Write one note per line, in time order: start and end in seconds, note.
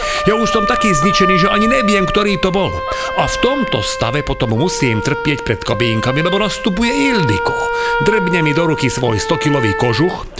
0.00 2.26 D5
2.26 4.52 C5
4.54 5.67 A#4
5.67 6.80 C5
6.80 9.04 A#4
9.04 10.17 A4